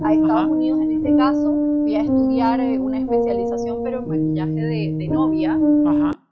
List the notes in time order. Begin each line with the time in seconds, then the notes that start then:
0.00 D#4
1.04 D4
2.07 C4
3.07 A#3
4.05 D#3
5.09 D#4
5.60 D4